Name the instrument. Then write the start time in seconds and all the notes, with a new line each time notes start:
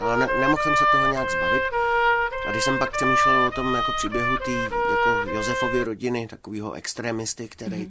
oboe
0.00 A#4
0.26 C5
0.55 D5
1.16 C5
1.71 A#4
2.31 C5
2.92 D5
3.51 D#5
4.10 D5
4.40 C5
4.71 A#4
5.26 C5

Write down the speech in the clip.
Ale ne, nemohl jsem se toho nějak zbavit. A když jsem pak přemýšlel o tom jako příběhu té jako Josefovy rodiny, takového extremisty, který mm-hmm.